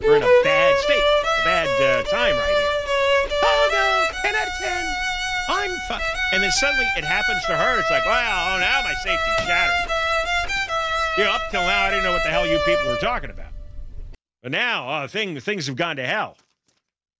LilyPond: \new Staff \with { instrumentName = "violin" } { \time 4/4 \tempo 4 = 146 a'8 b'8 cis''4 d''4 e''4 | cis''4 d''2 cis''4 | d''4 e''4 fis''2~ | fis''2~ fis''8 e''8 fis''4 |
g''4 fis''4 e''2 | fis''2 e''4 f''4 | e''4 f''8 g''8 e''2 | f''4 e''4 d''2 | }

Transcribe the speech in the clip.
We're in a bad state, a bad uh, time right here. Oh no, ten out of ten. I'm and then suddenly it happens to her. It's like, wow, oh now my safety's shattered. You know, up till now I didn't know what the hell you people were talking about, but now uh, thing, things have gone to hell.